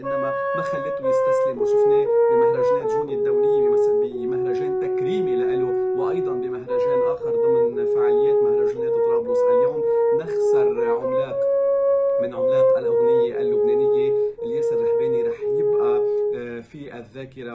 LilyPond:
\new Staff \with { instrumentName = "horn" } { \time 4/4 \tempo 4 = 117 cis''2 c''4 gis'4 | ais'4 b'8 a'8 gis'2 | fis'1~ | fis'4 b'4 ais'4 gis'4~ |
gis'4 ais'4 b'4 ais'4 | gis'4 ais'8 c''8 cis''2 | c''4 ais'4 gis'2 | ais'2 gis'2 | }